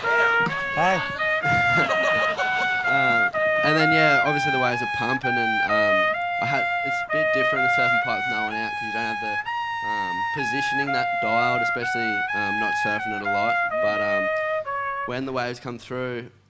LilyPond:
\new Staff \with { instrumentName = "trumpet" } { \time 4/4 \tempo 4 = 127 ais'4 cis''4. dis''8 f''4 | dis''4 fis''4 f''4 dis''4 | f''4 g''4 gis''4 g''4 | dis''4 f''2 dis''4 |
f''4 fis''4 gis''2 | ais''2 gis''4 f''4~ | f''4 fis''4 gis''4. fis''8 | f''4 dis''2 cis''4 | }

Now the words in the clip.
Hey. um, and then yeah, obviously the waves are pumping, and um, I had it's a bit different in surfing pipe with no one out because you don't have the um, positioning that dialed, especially um, not surfing it a lot. But um, when the waves come through,